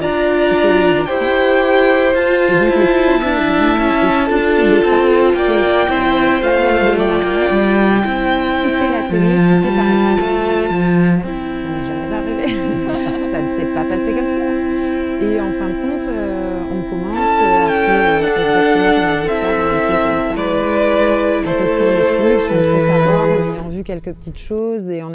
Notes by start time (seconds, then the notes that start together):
0.00 D4 F4 D5 A#5
1.06 E4 G4 C5 G5
2.14 F4 A5
2.69 E4
3.20 D4 E4 E5
3.77 C#4
4.25 D4 F4 A4
4.84 C4
5.34 A#3 D5 G5
5.88 C4 E4 C5
6.41 A3 F4 F5
6.97 D5 G5
7.22 A#3
7.50 G3
8.02 C4 E4 C5
9.09 F3 F4 A5
9.64 G3
10.20 A3
10.69 F3
11.23 C4 E4 G5
17.14 C#4 A4 A5
17.67 G5
18.19 D4 F#5
19.25 C4 E4 E5
20.35 G#3 B4 D5
21.44 A3 A4 C5
22.48 E3 B4
23.05 G#4